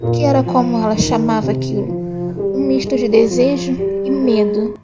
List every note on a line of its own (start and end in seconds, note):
0.02 0.45 A#2
0.45 0.92 F3
0.93 1.40 D#3
1.42 1.87 C3
1.87 2.34 F3
2.37 2.84 G3
2.85 3.09 G#3
3.10 3.29 G3
3.29 3.76 F3
3.77 4.21 G3
4.21 4.68 G#3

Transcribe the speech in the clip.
que era como ela chamava aquilo, um misto de desejo e medo